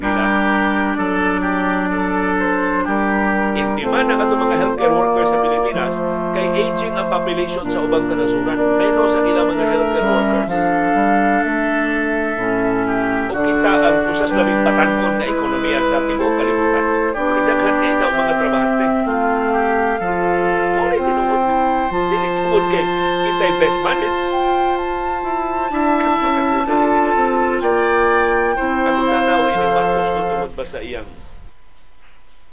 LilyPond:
<<
  \new Staff \with { instrumentName = "flute" } { \time 4/4 \tempo 4 = 63 ais'4 d''4. c''8 ais'4 | c''4 d''4 c''2 | ais'4 d''4 e''4 f''4 | e''2 d''4 b'4~ |
b'4 c''4 d''4 e''4 | f''2 g''4 a''4~ | a''4. g''8 a''2~ | a''4 g''4. f''4. | }
  \new Staff \with { instrumentName = "oboe" } { \time 4/4 g'4 a'8 g'8 a'4 g'4 | f'1~ | f'2 ais'4 a'4~ | a'4. g'8 fis'4 g'4 |
b'4 a'4 g'2 | f'8 g'8 a'4 c''2~ | c''2. e''4 | a'4 d''4 c''2 | }
  \new Staff \with { instrumentName = "clarinet" } { \time 4/4 d'1 | c'4 ais4 a2 | d'2~ d'8 cis'8 d'4~ | d'4 cis'4 d'2 |
e'2 d'4 c'4~ | c'4 f'4. e'8 f'4~ | f'2. e'4 | f'2 e'4 a'4 | }
  \new Staff \with { instrumentName = "bassoon" } { \time 4/4 g4 fis2 g4 | a4 ais4 f2 | ais,4 ais4 a8 g8 f8 g8 | a4 a,4 d4 g4 |
gis4 a4 b4 c'4 | a4 f4 c'4 f4~ | f4 f'4. e'8 d'8 cis'8 | d'8 c'8 ais4 c'4 f4 | }
>>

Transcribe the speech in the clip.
nila in demand ang atong mga healthcare workers sa Pilipinas kay aging ang population sa ubang kanasuran menos ang ilang mga healthcare workers o kita ang usas labing batanon nga ekonomiya sa tibuok kalibutan. Kung daghan ka itaw mga trabahante. Mao ni tinuod. Dili tungod kay kitay best managed. Haskang baka kuna ining administrasyon na. Ako tanaw ining Marcos no tungod ba sa iyang